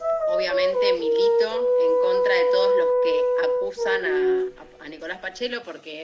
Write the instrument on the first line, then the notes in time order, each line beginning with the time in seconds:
horn
0.00 E5
0.21 D#5
0.47 C#5
0.73 B4
0.99 A#4
1.50 B4
3.77 A#4
4.02 F#4